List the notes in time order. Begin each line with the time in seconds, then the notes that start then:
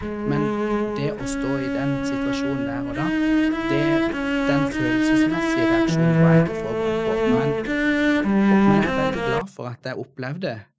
0.01 G#3
1.19 C#4
2.94 D#4
3.52 E4
4.12 C#4
4.71 D#4
5.30 E4
5.88 E3
6.47 A3
7.66 D4
8.24 G3
8.85 C4
9.13 A#3